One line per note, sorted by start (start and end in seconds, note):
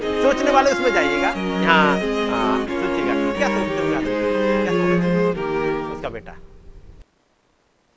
0.00 0.69 C4
0.00 0.67 D#4
0.00 0.33 G#4
0.00 0.68 D#5
0.35 0.66 F#4
0.66 1.34 C#4
0.66 1.99 C#4
0.66 1.33 F4
0.66 1.34 F5
1.34 2.01 F#3
1.34 2.00 A#4
1.34 2.68 D#5
1.99 2.68 G#3
1.99 2.65 C4
1.99 2.33 G#4
2.37 2.67 F#4
2.66 3.01 A#3
2.66 3.33 C#4
2.66 3.34 F4
2.66 4.02 C#5
3.01 3.35 G#3
3.35 3.66 G3
3.35 4.68 D#4
3.35 3.67 A#4
3.66 4.00 D#3
3.66 4.01 G4
4.03 4.33 G#3
4.03 5.34 G#4
4.03 4.67 C5
4.33 4.67 G3
4.67 5.34 F3
4.67 5.00 F4
4.67 5.00 C#5
5.00 5.33 G#3
5.00 5.35 C5
5.34 6.02 D#3
5.34 6.02 A#3
5.34 6.01 G4
5.34 6.02 A#4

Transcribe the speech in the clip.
सोचने वाले उसमें जाइएगा। यहाँ सोचिएगा। क्या सोचते होंगे आदम के लिए? कैसा होना चाहिए उसका बेटा?